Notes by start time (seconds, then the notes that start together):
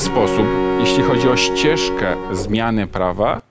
0.00 F#3 C#4 F#4 A#4